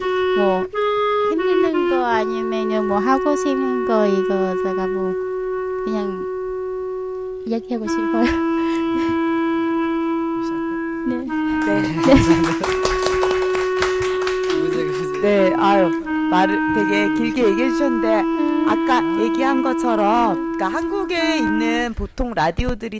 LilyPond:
\new Staff \with { instrumentName = "clarinet" } { \time 4/4 \tempo 4 = 88 fis'4 gis'4 fis'8 f'8 fis'4~ | fis'1~ | fis'2.~ fis'8 e'8~ | e'1~ |
e'8 dis'4 e'4 fis'4.~ | fis'2~ fis'8 e'4 dis'8~ | dis'4. e'2~ e'8~ | e'2. dis'4 | }